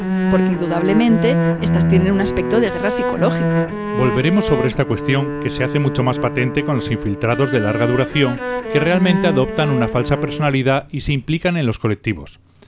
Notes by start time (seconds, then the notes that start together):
0.00 F#3
0.55 D#3
1.08 E3
1.58 E2
2.12 B2
2.67 B3
3.16 E3
3.69 G#3
4.20 A3
4.73 D3
7.30 D4
8.12 C#4
8.38 B3
8.63 A3
8.89 G3
9.41 A3
9.93 D3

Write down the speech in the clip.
porque indudablemente estas tienen un aspecto de guerra psicológica. Volveremos sobre esta cuestión que se hace mucho más patente con los infiltrados de larga duración que realmente adoptan una falsa personalidad y se implican en los colectivos.